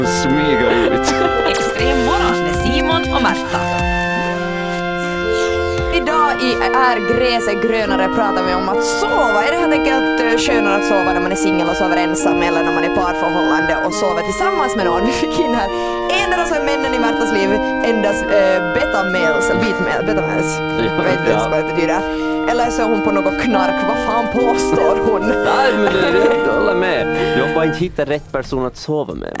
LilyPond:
<<
  \new Staff \with { instrumentName = "oboe" } { \time 4/4 \tempo 4 = 69 f''4 e''4 f''4 g''4 | a''4 f''2 d''4~ | d''4 dis''4 f''4 g''4 | gis''4 g''4 gis''4 g''4 |
c'''4 ais''4. gis''8 g''4~ | g''4 f''2 g''4~ | g''4. f''8 g''2~ | g''4 f''2 g''4 | }
  \new Staff \with { instrumentName = "clarinet" } { \time 4/4 c''1~ | c''2. ais'4~ | ais'4. a'8 ais'2~ | ais'1 |
dis''2 d''4 ais'4 | c''2 ais'2~ | ais'2. d''4 | g'4 c''4 ais'2 | }
  \new Staff \with { instrumentName = "saxophone" } { \time 4/4 a'4 g'4 f'4. e'8 | f'1~ | f'4 dis'4 d'4 dis'4 | f'4 dis'4 f'4 dis'4 |
gis'8 g'8 f'8 dis'8 f'4 dis'4~ | dis'2 d'4 dis'4~ | dis'2. d'4 | dis'2 d'4 ais4 | }
  \new Staff \with { instrumentName = "tuba" } { \time 4/4 f8 a8 c'8 ais8 a8 f8 c'4 | f2 a4 ais4~ | ais4 c'4 ais4 dis'4 | d'4 dis'4 d'4 dis'4 |
gis4 ais2 dis'8 d'8 | c'8 ais8 gis4 ais4 dis4~ | dis4 dis'4. d'8 c'8 b8 | c'8 ais8 gis4 ais4 dis4 | }
>>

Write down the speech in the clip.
hon smyga ut. Extrem morgon med Simon och Märta. Idag i Är gräset grönare pratar vi om att sova. Är det helt enkelt eh, skönare att sova när man är singel och sover ensam eller när man är parförhållande och sover tillsammans med någon? Vi fick in här, endera är männen i Märtas liv endast eh, beta males, eller beat males, beta males. Ja, vet ja. vad det betyder. Eller så är hon på något knark, vad fan påstår hon? Nej men det, det, jag håller med. Du har bara inte hittat rätt person att sova med.